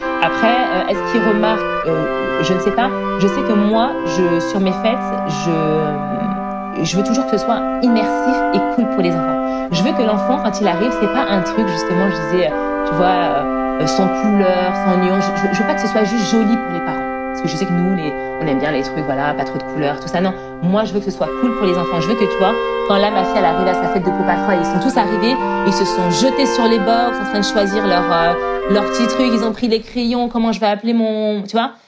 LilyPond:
<<
  \new Staff \with { instrumentName = "flute" } { \time 4/4 \tempo 4 = 65 c''4. d''8 e''4 d''4 | c''4 d''2~ d''8 e''8~ | e''8 f''4 e''4 d''4 e''8~ | e''8 c''4 d''4 e''4 d''8~ |
d''4. e''2~ e''8~ | e''1~ | e''4 f''4 g''4 a''4~ | a''4 g''4.~ g''16 f''16 dis''4 | }
  \new Staff \with { instrumentName = "oboe" } { \time 4/4 g'4 a'8 b'8 c''4 b'4 | g'1~ | g'2.~ g'8 b'8~ | b'8 a'4 g'2~ g'8~ |
g'1~ | g'2. c''4~ | c''2 ais'4 a'8 ais'8 | c''2 d''4 c''4 | }
  \new Staff \with { instrumentName = "clarinet" } { \time 4/4 e'4 f'4 g'4. f'8 | e'4 b2~ b8 c'8~ | c'8 d'4 c'4 b4 e'8~ | e'4. d'4 c'4 b8~ |
b4. c'2~ c'8~ | c'2. g'4~ | g'4 c'4 d'8 e'8 f'4~ | f'4. dis'8 d'8 g'4. | }
  \new Staff \with { instrumentName = "bassoon" } { \time 4/4 c'4 f4 c4 g4 | c4 g2~ g8 c'8~ | c'8 b4 c'4 g4 gis8~ | gis8 a4 b4 c'4 g8~ |
g4. c'2 c8~ | c2. c'4 | ais4 a4 g4 f8 g8 | a8 ais8 c'4 b4 c'4 | }
>>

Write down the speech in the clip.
Après, euh, est-ce qu'ils remarquent euh, Je ne sais pas. Je sais que moi, je, sur mes fêtes, je, je veux toujours que ce soit immersif et cool pour les enfants. Je veux que l'enfant, quand il arrive, c'est pas un truc justement, je disais, euh, tu vois, euh, euh, sans couleur, sans nuance. Je, veux pas que ce soit juste joli pour les parents. Parce que je sais que nous, les, on aime bien les trucs, voilà, pas trop de couleurs, tout ça. Non, moi, je veux que ce soit cool pour les enfants. Je veux que, tu vois, quand là, ma fille, elle arrive à sa fête de Paw Patrol, ils sont tous arrivés, ils se sont jetés sur les box, en train de choisir leur, euh, leur petit truc, ils ont pris les crayons, comment je vais appeler mon, tu vois.